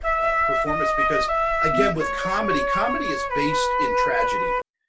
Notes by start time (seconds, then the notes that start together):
0.03 E5
0.65 D#5
1.27 E5
1.99 C#5
3.30 B4